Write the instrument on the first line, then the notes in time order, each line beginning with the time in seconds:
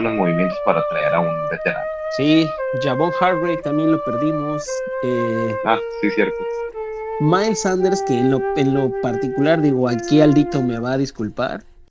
flute
0.00 D#5
0.51 D5
1.55 D#5
2.58 C5
3.61 D5
4.66 C5
5.68 A#4
6.73 A4
7.76 G4
9.82 F4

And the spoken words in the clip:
unos movimientos para traer a un veterano. Sí, Javon Hargrave también lo perdimos. Eh, Ah, sí, cierto. Miles Sanders, que en lo, en lo particular, digo, aquí Aldito me va a disculpar.